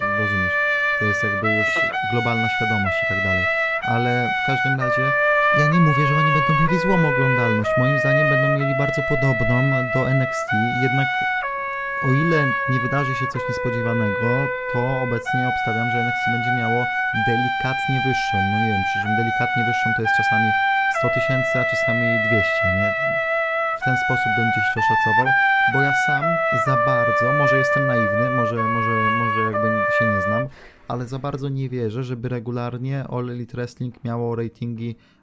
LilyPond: \new Staff \with { instrumentName = "trumpet" } { \time 4/4 \tempo 4 = 63 d''4. e''8 fis''4 e''4 | fis''4 d''4 cis''4 b'4 | dis''4 e''2 fis''4 | cis''2 b'2 |
fis''2 g''2 | fis''4 g''4 e''2~ | e''4 fis''4 a''8 g''8 fis''8 e''8 | d''2 cis''4 d''4 | }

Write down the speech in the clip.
Rozumiesz? To jest jakby już no tak. globalna świadomość i tak dalej. Ale w każdym razie ja nie mówię, że oni będą mieli złą oglądalność. Moim zdaniem będą mieli bardzo podobną do NXT, jednak o ile nie wydarzy się coś niespodziewanego, to obecnie obstawiam, że NXT będzie miało delikatnie wyższą. No nie wiem, przy czym delikatnie wyższą to jest czasami 100 tysięcy, a czasami 200, nie? W ten sposób bym gdzieś to szacował, bo ja sam za bardzo, może jestem naiwny, może, może, może jakby się nie znam, ale za bardzo nie wierzę, żeby regularnie All Elite Wrestling miało ratingi